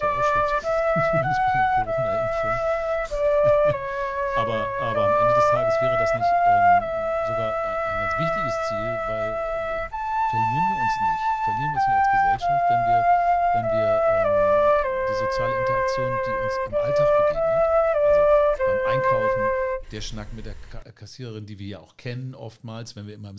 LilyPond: \new Staff \with { instrumentName = "flute" } { \time 4/4 \tempo 4 = 97 d''4 e''4 fis''4 e''4~ | e''4 d''4 cis''2 | d''4 e''4 f''4 e''4~ | e''1 |
a''2. g''4 | f''2 e''4 d''4 | c''2. d''4 | e''4 d''4 c''2 | }